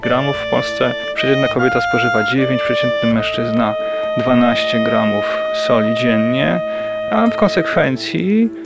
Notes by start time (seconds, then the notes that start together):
0.02 D5
1.16 D#5
1.57 F5
2.37 D5
3.14 D#5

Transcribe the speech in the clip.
gramów. W Polsce przeciętna kobieta spożywa 9, przeciętny mężczyzna 12 gramów soli dziennie a w konsekwencji